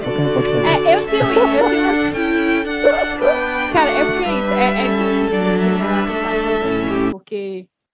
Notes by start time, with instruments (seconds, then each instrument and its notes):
0.00 cello D3, viola F#4, violin A4 D5
1.06 cello A3, viola C#4, violin E5
1.60 cello D4, viola D4, violin F#5
2.12 cello C#4, viola E4, violin G5
2.64 viola D4, cello D4, violin F#5
3.18 cello B3, violin B4 G5
3.69 cello A3, violin F#4 F#5
4.24 cello G3, violin B4 E5
4.76 viola C#4, violin A4
5.31 cello F#3, viola D4, violin D5
5.58 violin E5
5.80 cello G3, violin B4
6.07 cello A3, violin A4
6.61 cello A2, viola C#4
6.88 violin G4